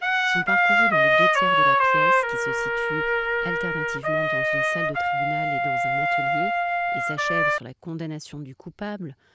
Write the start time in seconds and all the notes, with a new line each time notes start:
0.01 F#5
0.46 F5
0.91 D#5
1.35 C#5
1.79 C5
2.22 A#4
4.03 D#5
4.95 F5
7.17 D5